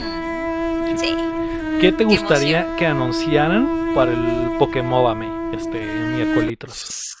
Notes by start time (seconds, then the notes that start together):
0.00 E4
1.59 D#4
1.92 E4
5.82 D#4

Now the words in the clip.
Sí. Sí. ¿Qué te gustaría que anunciaran para el Pokémon May este miércoles?